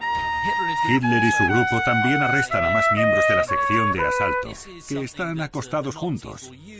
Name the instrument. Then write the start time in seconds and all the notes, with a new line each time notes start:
trumpet
0.00 A#5
1.02 G#5
1.49 F#5
2.49 E5
2.96 D#5
3.47 C#5
3.97 B4